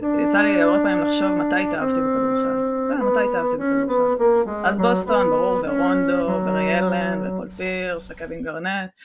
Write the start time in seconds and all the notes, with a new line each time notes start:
0.00 D4
1.78 C4
2.98 B3
3.57 C#4
3.87 B3
4.18 A#3
4.45 G#3
4.77 F#3
5.05 B3
5.65 C#4
6.26 F#3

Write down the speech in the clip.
יצא לי הרבה פעמים לחשוב מתי התאהבתי בכדורסל. אה, מתי התאהבתי בכדורסל? אז בוסטון, ברור, ורונדו, וריי אלן, ופול פירס, וקווין גארנט.